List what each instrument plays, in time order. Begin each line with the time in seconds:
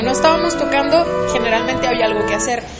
0.00 bassoon B3, clarinet F#4, oboe B4, flute D5
0.48 bassoon C#4, clarinet E4, flute E5
0.74 oboe A#4
0.96 bassoon B3, clarinet F#4, flute D5
1.04 oboe B4
1.28 bassoon A3
1.50 bassoon G#3, clarinet E4, flute E5
1.97 bassoon A3, oboe A4, flute C#5